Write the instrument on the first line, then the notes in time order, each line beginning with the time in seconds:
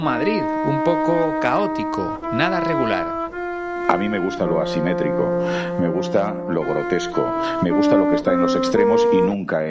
bassoon
0.00 D#4
2.21 E4
3.31 F4
4.39 F3
6.60 F4
7.13 E4
7.68 D4
8.24 C4
8.74 A#3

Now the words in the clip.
Madrid, un poco caótico, nada regular. A mí me gusta lo asimétrico, me gusta lo grotesco, me gusta lo que está en los extremos y nunca